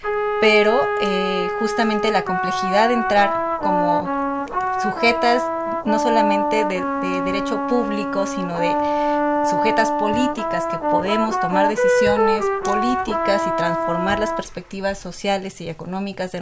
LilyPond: \new Staff \with { instrumentName = "trombone" } { \time 4/4 \tempo 4 = 133 gis'1~ | gis'4 fis'2 e'4 | d'4 cis'4 fis'4 e'4~ | e'4 d'2 cis'4~ |
cis'2. d'4~ | d'2. e'4 | d'8 e'8 fis'8 d'8 b'4 a'8 g'8 | fis'4 e'2. | }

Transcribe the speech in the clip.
pero eh, justamente la complejidad de entrar como sujetas no solamente de, de derecho público, sino de sujetas políticas que podemos tomar decisiones políticas y transformar las perspectivas sociales y económicas de